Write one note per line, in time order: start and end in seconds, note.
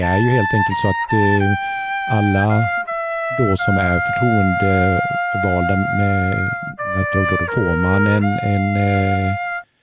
0.00 0.70 A5
0.70 1.06 A#5
1.08 1.40 A5
1.40 2.47 G5
2.49 2.84 F5
2.86 3.58 E5
3.58 6.77 F5
6.77 7.48 D5
7.48 8.19 A#4
8.21 9.64 F5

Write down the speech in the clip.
är ju helt enkelt så att eh, alla då som är förtroendevalda med, med uppdrag, då, då får man en, en, eh,